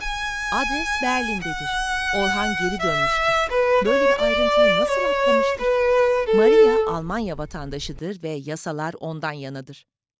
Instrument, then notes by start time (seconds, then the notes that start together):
violin
0.00 G#5
1.41 F#5
2.79 E5
3.50 B4
3.85 C#5
4.18 D5
4.87 C#5
5.58 B4
6.26 A4